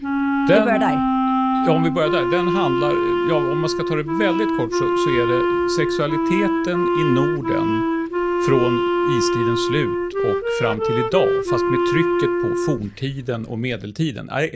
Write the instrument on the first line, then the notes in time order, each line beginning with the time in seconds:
clarinet
0.00 C#4
0.66 C4
2.01 F4
4.04 E4
4.69 F4
6.05 E4
6.70 F4
7.41 E4
8.10 F4
10.12 G4
10.41 A#4
10.77 A4
11.11 G4
11.45 F4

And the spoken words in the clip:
Den, Vi börjar där. Ja, om vi börjar där. Den handlar, ja, om man ska ta det väldigt kort så, så är det sexualiteten i Norden från istidens slut och fram till idag, fast med trycket på forntiden och medeltiden, är